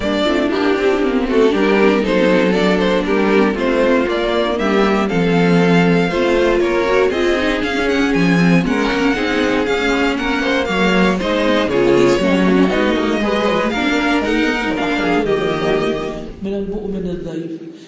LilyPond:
<<
  \new Staff \with { instrumentName = "violin" } { \time 4/4 \tempo 4 = 118 d''4 g'4. a'8 ais'4 | c''4 d''8 c''8 ais'4 c''4 | d''4 e''4 f''2~ | f''4 cis''4 dis''4 f''8 fis''8 |
gis''4 fis''2 f''4 | fis''4 f''4 dis''4 cis''4~ | cis''4 dis''2 f''4 | fis''4 f''4 dis''2 | }
  \new Staff \with { instrumentName = "violin" } { \time 4/4 d'2~ d'8 fis'8 g'4 | a'2 g'4 f'4~ | f'4 g'4 a'2 | c''4 ais'4 gis'2~ |
gis'4 ais'4 gis'2 | ais'8 c''8 cis''4 c''4 gis'4 | fis'2 b'4 ais'4~ | ais'4. gis'8 g'2 | }
  \new Staff \with { instrumentName = "viola" } { \time 4/4 ais8 c'8 d'4 c'4 d'4 | dis'4 d'2 c'4 | ais2 c'2 | f'4. fis'8 f'8 dis'8 cis'4~ |
cis'8 c'8 cis'4 dis'4 cis'4~ | cis'4 ais4 dis'4 f'4 | cis'4 dis'4 gis'4 d'4 | dis'4 d'4 ais2 | }
  \new Staff \with { instrumentName = "cello" } { \time 4/4 g8 a8 ais8 c'8 ais8 a8 g4 | fis2 g4 a4 | ais4 g4 f2 | a4 ais4 c'4 cis'4 |
f4 gis8 ais8 c'4 cis'4 | ais4 fis4 gis4 cis4 | fis4 b8 ais8 gis4 ais4 | dis'4 ais4 dis2 | }
>>